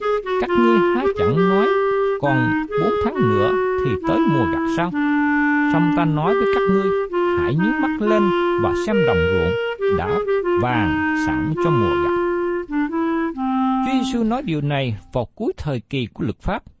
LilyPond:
\new Staff \with { instrumentName = "clarinet" } { \time 4/4 \tempo 4 = 135 gis'8 fis'8 f'4~ f'16 g'16 gis'8 g'4~ | g'4 dis'4 gis'4 fis'4~ | fis'4 e'2 d'4~ | d'2 g'2 |
f'4 dis'4 f'2 | ais'2 g'8 gis'8 g'8 f'8 | dis'2 f'2~ | f'8 d'8 e'4 c'2 | }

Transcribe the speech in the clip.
Các ngươi há chẳng nói còn bốn tháng nữa thì tới mùa gặt sao? Xong ta nói với các ngươi, hãy nhướng mắt lên và xem đồng ruộng đã vàng sẵn cho mùa gặt. Chúa Giêsu nói điều này vào cuối thời kỳ của luật pháp,